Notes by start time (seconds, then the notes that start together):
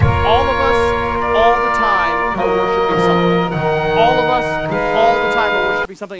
0.00 A#3 F4 A#4 C#5
1.20 D5
2.33 F#3 D#5
2.39 A#3
2.95 F3
3.50 D#3 D#4 F#5
4.69 G#3 B4 F5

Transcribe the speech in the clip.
all of us, all the time, are worshiping something. All of us all the time are worshiping something.